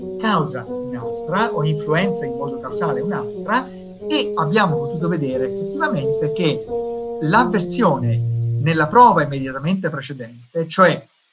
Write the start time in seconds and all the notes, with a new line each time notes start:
0.00 F#3
0.67 B3
1.01 A#3
1.32 G#3
1.99 A#3
2.68 G#3
3.34 F#3
4.00 G#3
4.68 A#3
4.98 G#3
5.32 G3
5.99 A3
6.67 A#3
7.35 F3
8.00 A#2